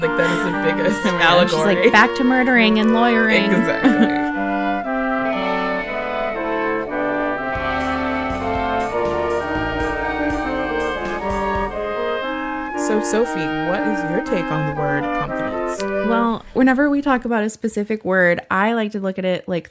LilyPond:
<<
  \new Staff \with { instrumentName = "flute" } { \time 4/4 \tempo 4 = 118 ais'2 c''4 cis''4~ | cis''4. d''4 e''4 fis''8~ | fis''8 f''4 e''4 d''4 e''8~ | e''8 c''4 d''4 e''4.~ |
e''8 f''4 d''4 g''4.~ | g''4. gis''8 ais''4 dis''4 | gis''2 g''2 | gis''4 g''8 f''8 dis''4 d''4 | }
  \new Staff \with { instrumentName = "oboe" } { \time 4/4 f'4 g'8 ais'4 a'8 ais'4~ | ais'4. b'4 a'4.~ | a'8 b'4 g'4 a'4 b'8~ | b'8 a'4 g'2~ g'8~ |
g'8 c''4 ais'2~ ais'8~ | ais'8 c''4. cis''4 c''4~ | c''4 ais'2. | c''4 g'8 d''8 g'8 a'8 b'4 | }
  \new Staff \with { instrumentName = "clarinet" } { \time 4/4 d'2 f'2~ | f'4 fis'4. e'4 d'8~ | d'4. c'2 b8~ | b8 e'4 d'4 c'4.~ |
c'4. f'4 dis'4.~ | dis'4. f'8 g'4 gis'4 | dis'4 f'4 dis'2~ | dis'4 d'4 dis'8 f'8 g'4 | }
  \new Staff \with { instrumentName = "bassoon" } { \time 4/4 ais8 a8 g4 f4 ais4~ | ais4 fis8 b4 cis'4 d'8~ | d'8 g4 c'4 fis4 gis8~ | gis8 a4 b4 c'4.~ |
c'8 a4 ais4 dis4 dis'8 | d'8 c'8 ais8 gis8 g4 gis8 ais8 | c'4 d'4 dis'4 d'4 | c'4 b4 c'4 g4 | }
>>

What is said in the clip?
Like, that is the biggest oh my she's allegory. like back to murdering and lawyering. Exactly. So, Sophie, what is your take on the word confidence? Well, whenever we talk about a specific word, I like to look at it like